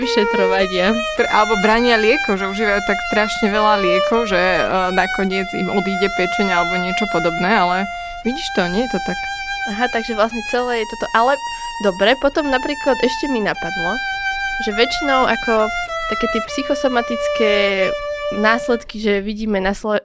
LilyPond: \new Staff \with { instrumentName = "violin" } { \time 4/4 \tempo 4 = 102 ais'4 dis''4 f''4 g''4 | f''2 d''4 dis''4 | fis''4 f''2.~ | f''2 g''2~ |
g''4. gis''8 ais''2~ | ais''4 a''2 g''4~ | g''4 f''4 g''8 f''8 e''4 | d''1 | }